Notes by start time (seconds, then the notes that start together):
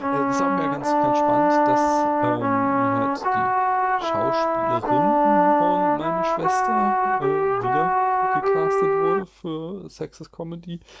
0.00 C#4
0.81 D4
2.40 C#4
3.24 F#4
4.01 E4
4.86 D4
6.00 E4
6.43 F#4
7.21 G4
7.62 F#4
8.42 G4